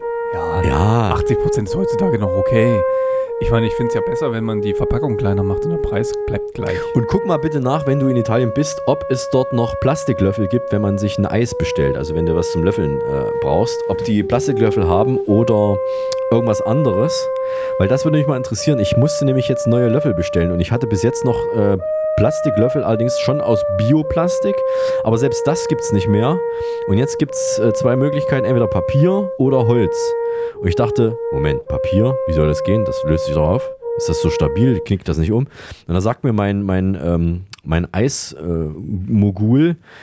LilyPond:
\new Staff \with { instrumentName = "horn" } { \time 4/4 \tempo 4 = 55 ais'4 gis'8 ais'8 c''4 ais'4 | gis'2 ais'4 cis''4~ | cis''2~ cis''8 b'8 ais'4~ | ais'4 g'4 c''2~ |
c''4 d''2 ais'4 | dis''4 d''4 c''4 ais'4~ | ais'4 c''2 ais'4 | gis'8 ais'8 c''2 ais'4 | }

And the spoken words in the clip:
Ja, Ja. 80 Prozent ist heutzutage noch okay. Ich meine, ich finde es ja besser, wenn man die Verpackung kleiner macht und der Preis bleibt gleich. Und guck mal bitte nach, wenn du in Italien bist, ob es dort noch Plastiklöffel gibt, wenn man sich ein Eis bestellt. Also wenn du was zum Löffeln äh, brauchst, ob die Plastiklöffel haben oder irgendwas anderes. Weil das würde mich mal interessieren. Ich musste nämlich jetzt neue Löffel bestellen und ich hatte bis jetzt noch äh, Plastiklöffel, allerdings schon aus Bioplastik. Aber selbst das gibt es nicht mehr. Und jetzt gibt es äh, zwei Möglichkeiten, entweder Papier oder Holz. Und ich dachte, Moment, Papier, wie soll das gehen? Das löst sich doch auf. Ist das so stabil? Knickt das nicht um? Und da sagt mir mein, mein, ähm, mein Eismogul,